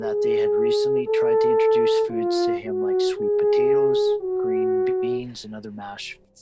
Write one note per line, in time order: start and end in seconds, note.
0.00 1.05 G#4
1.05 2.08 A4
2.08 2.61 F4
2.65 3.15 F#4
3.15 4.19 G#4
4.19 5.24 F#4